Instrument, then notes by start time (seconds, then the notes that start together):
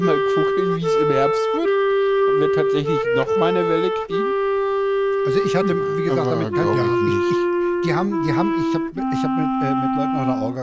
clarinet
0.00 G4
0.81 A4
1.61 G4
2.83 A4
3.03 A#4
3.25 A4
4.08 G4
6.49 F4
8.07 E4
8.95 C4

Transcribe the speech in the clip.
mal gucken, wie es im Herbst wird. Ob wir tatsächlich noch mal eine Welle kriegen. Also ich hatte, wie gesagt, Aber damit kein ja, ich nicht. Ich, die haben, die haben, ich habe, ich habe mit, äh, mit Leuten aus der Orga,